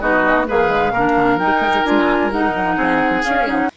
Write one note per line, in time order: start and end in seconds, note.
0.00 0.47 B3
0.00 0.46 D#4
0.00 0.47 F#4
0.00 0.46 D#5
0.46 0.69 A#3
0.46 0.93 G#4
0.46 0.92 B4
0.46 1.38 F5
0.69 0.92 G#3
0.92 1.39 A#3
0.92 1.39 D4
0.92 2.76 A#4
1.38 1.84 D#4
1.38 1.85 D#4
1.38 1.84 G5
1.84 2.30 D4
1.84 2.31 F4
1.84 2.31 G#5
2.32 2.76 D#4
2.32 3.24 D#4
2.32 3.24 F#5
2.76 3.23 C4
2.76 3.68 G#4
3.24 3.47 C#4
3.24 3.69 C#4
3.24 3.47 F5
3.47 3.69 D#4
3.47 3.69 F#5